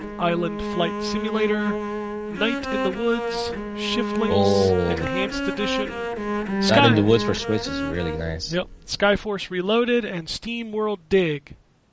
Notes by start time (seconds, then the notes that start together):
0.00 G#3
2.36 C#4
2.62 C4
2.94 A#3
3.55 G#3
4.68 A#3
5.00 C4
5.29 C#4
5.57 C4
5.88 A#3
6.16 G#3
6.47 G3
6.78 D#3
7.08 G#3
7.37 A#3
7.65 C#4
7.95 A#3